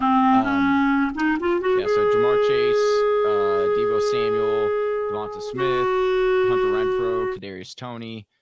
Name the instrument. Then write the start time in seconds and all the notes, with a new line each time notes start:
clarinet
0.00 C4
0.43 C#4
1.14 D#4
1.40 F4
1.60 F#4
1.81 G#4
5.55 F#4